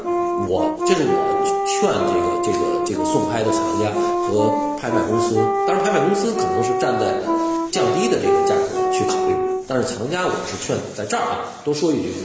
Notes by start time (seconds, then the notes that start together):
0.00 F4
0.52 D#4
0.76 F4
1.03 G4
1.94 F4
2.91 D#4
3.40 E4
3.89 F4
4.33 D4
4.85 E4
5.07 F4
5.31 G4
6.30 F#4
7.22 E4
7.70 F#4
8.20 G4
8.70 F#4